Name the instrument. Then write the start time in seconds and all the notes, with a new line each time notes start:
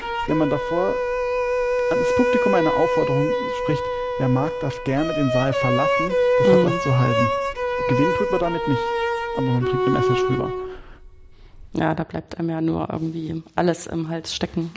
violin
0.00 A#4
0.28 B4
4.96 D#5
5.51 C#5
6.09 B4
6.67 C#5
7.55 B4
8.43 A#4
9.60 F#4